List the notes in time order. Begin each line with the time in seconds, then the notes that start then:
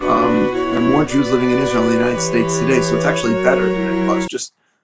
0.00 B2 D4 F#4 B4
0.52 E4 C#5
1.06 B3 F#4 B4 D5
2.13 E3 G4 C#5
3.23 F#3 F#4 A#4
3.75 E4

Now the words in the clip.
um, there are more Jews living in Israel in the United States today, so it's actually better than it was, just